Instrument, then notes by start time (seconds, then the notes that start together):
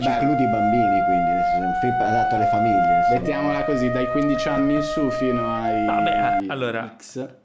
flute
0.00 F5
1.60 F#5
2.38 F5
3.22 D#5
5.61 F5